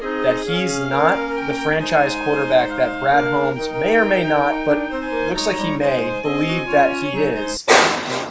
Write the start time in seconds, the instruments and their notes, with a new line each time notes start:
0.00 bassoon C4, clarinet D#4, violin G#4, oboe D#5
0.44 bassoon C#4, clarinet C#4, oboe F5
0.89 bassoon A#3, violin A#4
1.35 oboe G5
1.77 bassoon G#3, clarinet D#4, violin C5, oboe G#5
2.69 oboe F5
3.10 bassoon A#3, clarinet D4, violin A#4
3.55 bassoon D#3, clarinet D#4, oboe G5
4.47 bassoon D#4
4.67 bassoon D4
4.89 bassoon C4, violin C5
5.01 oboe G#5
5.10 bassoon A#3
5.34 bassoon G#3, violin C#5, oboe A#5
5.57 bassoon G3
5.79 bassoon G#3, violin C5, oboe G#5
6.22 bassoon C4, clarinet G#4, violin D#5
6.45 clarinet F#4
6.64 bassoon C#4, clarinet F4, violin C#5
7.12 bassoon F#3, clarinet D#4
7.34 bassoon G#3, violin C5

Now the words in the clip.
that he's not the franchise quarterback that Brad Holmes may or may not, but looks like he may believe that he is.